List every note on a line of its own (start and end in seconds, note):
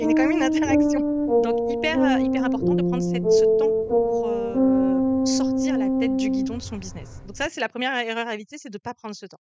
0.00 0.65 D#4
0.69 1.28 D4
1.28 1.92 A#3
1.94 2.58 C4
2.61 3.23 F3
3.23 3.87 A3
3.89 4.53 A#3
4.53 6.47 C4